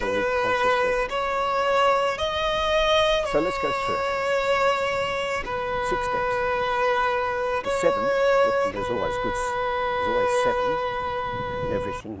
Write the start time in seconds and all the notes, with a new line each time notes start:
0.00 B4
1.09 C#5
2.18 D#5
3.25 C#5
5.45 B4
7.64 C#5
8.75 B4